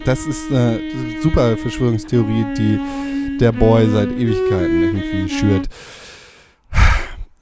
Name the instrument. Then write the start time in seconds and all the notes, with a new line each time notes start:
viola
0.00 D#4
2.11 C#4
3.54 B3
4.25 F#4
4.59 E4
4.96 D#4
5.29 C#4